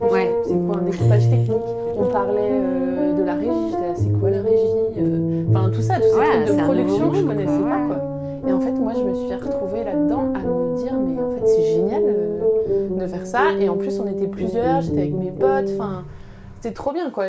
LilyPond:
\new Staff \with { instrumentName = "tuba" } { \time 4/4 \tempo 4 = 121 ais4 f4 ais,4 ais4 | b4 c'4 d'4 e'8 f'8 | gis,8 g8 a4 e4 a,4 | a4 d'4 d4 d'4 |
cis'4 c'4 b4 cis'4 | d'8 c'8 b4 c'8 b8 a4 | gis4 a8 g8 fis4 g4~ | g4 fis8 e8 d8 fis8 g4 | }